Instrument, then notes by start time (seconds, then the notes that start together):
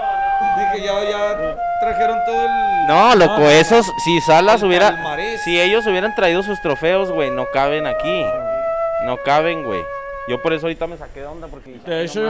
flute
0.00 G5
0.78 D#5
1.55 F5
2.31 G5
3.03 G#5
3.80 A#5
4.57 G#5
6.85 C#5
7.62 D#5
8.38 E5
9.14 C#5